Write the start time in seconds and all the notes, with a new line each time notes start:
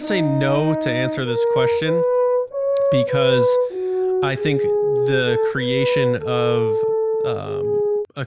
0.00 D#4
1.25 A#4
1.84 B4
2.51 C#5
3.07 B4
3.70 F#4
4.35 G#4
5.23 A4
5.57 B4
6.19 A4
7.44 G#4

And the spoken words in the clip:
say no to answer this question because I think the creation of um, a